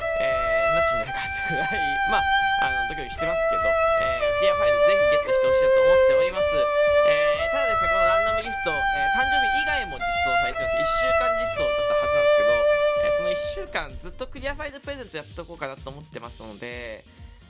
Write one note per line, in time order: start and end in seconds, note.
0.00 1.05 E5
1.06 3.17 G5
3.18 4.20 E5
4.20 5.25 D5
5.26 6.32 C5
6.34 7.37 D5
7.37 8.43 E5
8.44 9.99 G5
9.99 10.51 F5
10.54 11.56 E5
11.56 13.66 D5